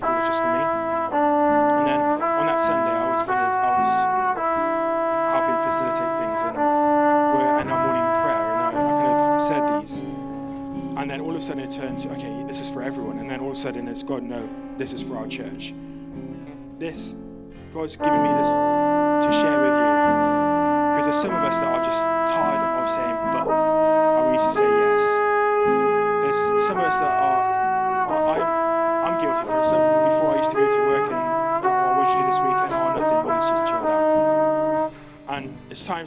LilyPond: \new Staff \with { instrumentName = "trombone" } { \time 4/4 \tempo 4 = 55 e'4 d'4 e'4 fis'4 | e'2 d'4 e'4 | d'4 cis'2.~ | cis'1~ |
cis'8 d'2. e'8~ | e'4. dis'4 gis'4.~ | gis'8 fis'4~ fis'16 dis'16 e'4 dis'4 | gis'8 e'8 fis'4 e'16 dis'16 e'8 dis'4 | }